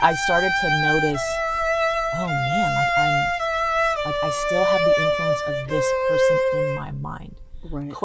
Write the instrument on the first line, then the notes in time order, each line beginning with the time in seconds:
violin
0.00 G5
1.14 E5
2.27 F5
3.39 E5
3.96 D5
5.69 C5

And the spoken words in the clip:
I started to notice, oh man, like I'm like I still have the influence of this person in my mind. Right.